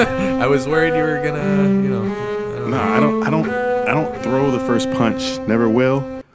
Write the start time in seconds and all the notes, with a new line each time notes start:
0.00 C4
0.69 B3
1.39 G3
2.07 G#3
2.76 A3
3.46 B3
4.15 C4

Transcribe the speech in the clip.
I was worried you were gonna, you know, I don't No, know. I don't. I don't. I don't throw the first punch. Never will.